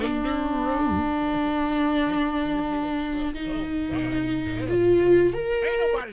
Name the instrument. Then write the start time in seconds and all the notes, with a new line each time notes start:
viola
0.00 D4
3.34 D#4
4.68 F4
5.33 A#4